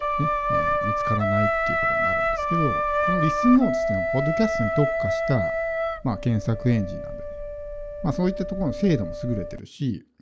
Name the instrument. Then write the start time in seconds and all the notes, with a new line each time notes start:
flute
0.00 D5
1.19 E5
2.37 D5
3.60 E5
5.98 D5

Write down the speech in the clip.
ね、えー、見つからないっていうことになるんですけど、このリスンノーツっていうのは、ポッドキャストに特化した、まあ、検索エンジンなんでね。まあ、そういったところの精度も優れてるし、